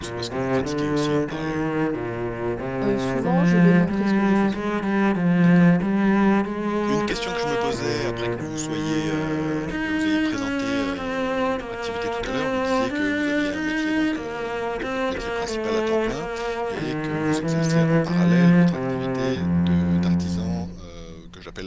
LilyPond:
\new Staff \with { instrumentName = "cello" } { \time 4/4 \tempo 4 = 93 ais,8 c8 d4 dis4 ais,4 | c4 f4 g4 gis8 g8 | f4 g4 gis4 ais4 | ais,4 dis2 dis'4 |
cis'4 c'4 ais4 c'4 | d'4 dis'4 ais4 c'8 ais8 | a4 ais4 dis4 e4 | f4 c4 f,2 | }